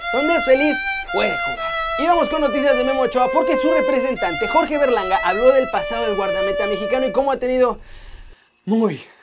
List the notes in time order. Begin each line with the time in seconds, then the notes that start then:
0.00 F5
0.52 G5
1.07 F5
1.57 E5
2.11 D5
3.13 C5
4.15 F5
4.72 E5
5.74 D5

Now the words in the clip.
Donde es feliz, puede jugar. Y vamos con noticias de Memo Ochoa porque su representante Jorge Berlanga habló del pasado del guardameta mexicano y cómo ha tenido muy,